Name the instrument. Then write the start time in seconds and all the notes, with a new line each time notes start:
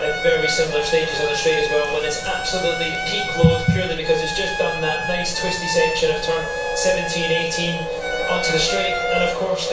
violin
0.00 F#5
0.69 G#5
1.99 F#5
4.02 G#5
5.33 A5
6.03 G#5
8.00 F#5
8.67 F5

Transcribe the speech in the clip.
if very similar stages on the straight as well when it's absolutely peak load purely because it's just done that nice twisty section of turn 17, 18 onto the straight, and of course